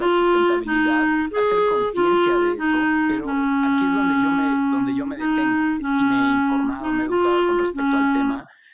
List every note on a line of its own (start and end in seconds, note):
0.00 0.63 F4
0.64 1.28 D#4
1.30 1.93 G#4
1.93 2.56 F4
2.56 3.21 D#4
3.23 5.16 C#4
5.16 5.80 D#4
5.80 6.77 C#4
6.79 7.08 D#4
7.08 7.73 F4
7.73 8.37 C#4